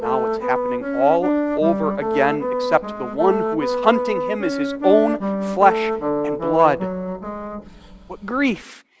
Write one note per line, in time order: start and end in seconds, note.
0.00 0.39 A3
0.39 0.79 B3
0.79 1.19 C#4
1.20 1.60 D4
1.61 1.99 G3
1.99 2.38 A3
2.38 2.78 B3
2.81 3.17 G#3
3.17 3.57 A3
3.58 4.38 B3
4.38 4.78 C#4
4.80 5.19 D4
5.19 5.58 G3
5.58 5.98 A3
5.99 6.38 D3
6.38 6.78 E3
6.78 7.18 F#3
7.21 7.61 G#3